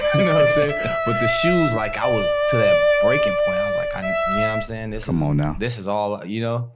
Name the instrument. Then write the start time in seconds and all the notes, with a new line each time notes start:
violin
0.00 D5
0.68 E5
2.01 D5
4.01 E5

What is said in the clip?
you know what I'm saying? But the shoes, like I was to that breaking point. I was like, I, you know what I'm saying? This Come is, on now. This is all, you know.